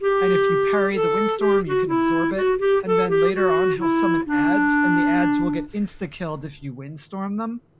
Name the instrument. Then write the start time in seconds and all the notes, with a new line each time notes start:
clarinet
0.00 G4
0.93 A4
1.39 G4
1.66 F#4
1.86 E4
2.34 F#4
2.58 G4
2.85 A4
3.08 G4
3.33 F#4
3.77 E4
4.25 D4